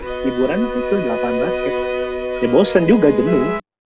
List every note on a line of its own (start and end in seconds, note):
0.00 2.40 B3
0.00 2.78 F#4
0.00 3.60 B4
0.00 3.25 D#5
2.40 2.80 A#3
2.78 3.60 G#3
2.78 3.58 G#4
3.25 3.60 E5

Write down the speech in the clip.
hiburan di situ di lapangan basket. Ya bosen juga jenuh.